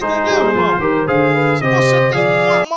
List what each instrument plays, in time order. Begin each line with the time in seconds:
0.00 tuba G#3, trombone D#4, horn G#4, trumpet C5
0.28 tuba G3
0.54 tuba F3, trombone F4
0.78 tuba D#3, trombone G4, horn A#4
1.06 tuba D3, trombone G#4, horn C5, trumpet F5
1.34 horn B4
1.60 tuba C3, trombone G4, horn C5, trumpet D#5
2.12 tuba F3, trombone G#4, horn D5, trumpet F5